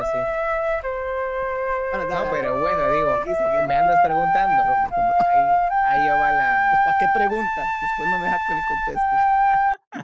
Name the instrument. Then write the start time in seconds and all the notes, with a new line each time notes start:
flute
0.00 E5
0.83 C5
2.43 D5
3.26 E5
3.67 F5
4.08 G5
4.90 F5
5.69 G5
7.29 A5
8.94 G5